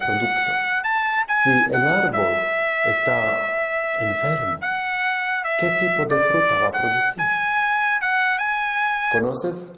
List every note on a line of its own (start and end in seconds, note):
0.00 0.83 F#5
0.83 1.25 A5
1.27 1.69 G#5
1.72 2.12 F#5
2.12 4.61 E5
4.61 5.44 F#5
5.44 6.07 E5
6.09 6.72 D5
6.72 7.14 F#5
7.17 8.01 G#5
8.01 8.38 F#5
8.38 9.22 G#5